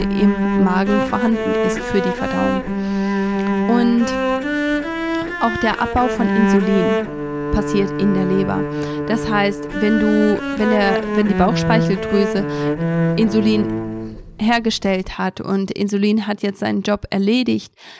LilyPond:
\new Staff \with { instrumentName = "cello" } { \time 4/4 \tempo 4 = 136 g2 c'8 b8 a4 | b4 c'4 g2~ | g4 c'4 d'4 e'4 | f'4 ais8 a8 g4 a4 |
d1~ | d2 d'4. cis'8 | b8 a8 gis8 fis8 e4 a4 | d4 e4 a,2 | }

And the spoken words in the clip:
im Magen vorhanden ist für die Verdauung. Und auch der Abbau von Insulin passiert in der Leber. Das heißt, wenn du, wenn der, wenn die Bauchspeicheldrüse Insulin hergestellt hat und Insulin hat jetzt seinen Job erledigt,